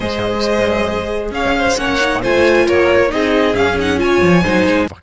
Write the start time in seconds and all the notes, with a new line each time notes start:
0.00 G#3 G#4 C5 D#5
1.31 C#4 C#5 F5
1.57 C5
1.77 A#3 C#4 C#5 F#5
2.00 D#4
2.21 A3 F4 C5 G#5
2.65 A#3 A#4 C#5
3.08 C4 D#4 G#4 D#5
3.54 C#4 F5
3.79 D#4 F#5
3.97 F4 C#5 G#5
4.21 F3
4.42 F#3 D#4 C5
4.66 G#3